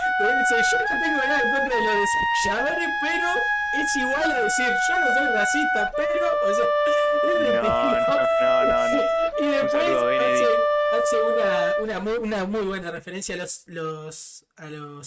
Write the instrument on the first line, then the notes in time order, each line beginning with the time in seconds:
clarinet
0.00 F#5
0.83 G#5
1.69 A#5
2.57 G#5
4.20 F#5
5.93 D5
7.61 E5
9.31 D5